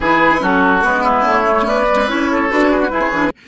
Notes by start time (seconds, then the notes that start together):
0.00 E3 E4 G#4 B4
0.39 F#3 C#4 F#4 A4
0.82 G#3 B3 B4
1.03 E4
1.24 A3 C#5
1.44 A3
1.64 B3 B4 D5
1.90 G#3
2.08 C#4 E4 C#5
2.31 A4
2.49 D4 F#4 B4
2.70 G#4
2.79 F#4
2.89 E4 G#4
3.12 E3 D4